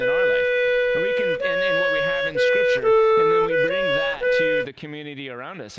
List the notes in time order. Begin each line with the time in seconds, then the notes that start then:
0.00 B4
1.40 C#5
2.34 B4
2.82 A4
3.49 B4
3.69 C#5
4.20 B4